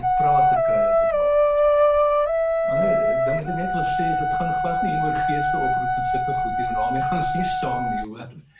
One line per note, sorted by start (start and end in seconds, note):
0.00 0.56 F#5
0.56 1.12 E5
1.12 2.26 D5
2.26 3.41 E5
3.43 8.05 F#5